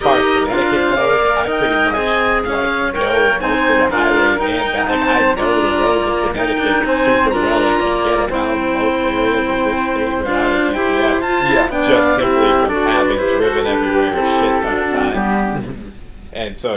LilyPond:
<<
  \new Staff \with { instrumentName = "oboe" } { \time 4/4 \tempo 4 = 123 dis''4 f''2 g''4 | gis''4 f''4 g''4 gis''4 | f''4 g''4 a''4 ais''4~ | ais''4 g''4 gis''4 ais''4~ |
ais''4 g''2.~ | g''4 f''4 g''4 a''4 | g''8 f''8 e''4 d''4 c''4 | b'4 a'2 g'4 | }
  \new Staff \with { instrumentName = "flute" } { \time 4/4 ais'4. c''8 d''4 dis''4~ | dis''4 cis''2 c''4 | ais'2 c''4 d''4~ | d''4 ais'4 c''4 ais'4 |
d''4 c''2.~ | c''1 | d''4 g'4 a'8 b'4 a'8~ | a'8 g'4. fis'4 d'4 | }
  \new Staff \with { instrumentName = "clarinet" } { \time 4/4 g'4 f'4 ais'2 | gis'2 ais'4 dis'4 | f'4 dis'2 f'4~ | f'4 dis'2 f'4~ |
f'4 e'2.~ | e'4 f'4 g'4 f'8 e'8 | d'4 e'4 fis'4 g'8 a'8 | d'4 e'4 d'8 c'8 b4 | }
  \new Staff \with { instrumentName = "cello" } { \time 4/4 dis'4 d'4 ais4 dis'4 | c'4 cis'4 ais4 c'4 | d'4 dis'4 c'4 d'4 | ais4 dis'8 d'8 c'4 d'4 |
ais4 c'2.~ | c'4 d'4 e'4 f'4 | b4 c'4 d'4 e'8 fis'8 | g'4 c'4 d'4 g4 | }
>>